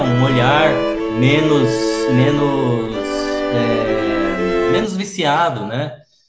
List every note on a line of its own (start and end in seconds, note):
0.00 0.97 G#3
0.00 2.92 E4
0.00 0.94 B4
0.00 0.48 E5
0.48 0.96 D5
0.94 2.90 A3
0.94 2.88 A4
0.94 2.91 C#5
2.90 3.87 B3
2.90 3.87 D4
2.90 4.36 G4
2.90 3.86 D5
3.86 4.86 C4
3.86 4.35 E4
3.86 4.83 E5
4.36 4.86 F4
4.36 4.85 A4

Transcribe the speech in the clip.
Um olhar menos, menos, é, menos viciado, né?